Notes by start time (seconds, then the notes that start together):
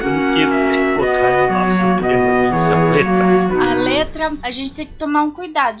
0.00 A#3 C#4 F#4 F#5
0.50 E5
0.99 B3 D#5
1.49 F#3 C#5
1.76 A#3
1.99 B2 B3 D#5
2.51 E3 G#4 C#5
3.00 F#3 A#3 F#4
3.49 B2 D#4 B4